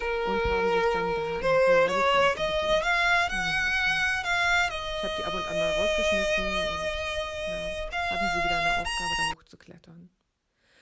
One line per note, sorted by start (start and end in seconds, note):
0.00 1.41 A#4
1.41 1.88 C5
1.88 2.35 C#5
2.36 2.83 D#5
2.83 3.29 F5
3.29 4.23 F#5
4.23 4.70 F5
4.70 7.89 D#5
7.92 8.84 F5
8.84 9.32 A#5